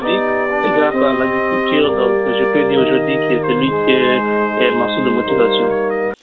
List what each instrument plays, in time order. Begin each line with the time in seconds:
0.00 tuba B3, trombone D#4, horn G4, trumpet D5
0.49 trombone D4
0.90 tuba C4, trombone C4, trumpet D#5
1.83 tuba G3, trombone A#3, trumpet D5
2.76 tuba D#3, trumpet D#5
3.42 trumpet C5
3.65 tuba G#3, trombone G#3, horn D#4
5.24 tuba G3, trombone A#3
5.69 trumpet C#5
5.89 trumpet D#5